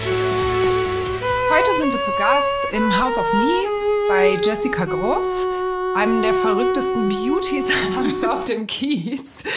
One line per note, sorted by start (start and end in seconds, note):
0.05 1.21 F#4
1.21 1.81 B4
1.81 2.72 C#5
2.74 3.04 B4
3.04 3.64 A#4
3.64 4.85 G#4
4.85 8.47 F#4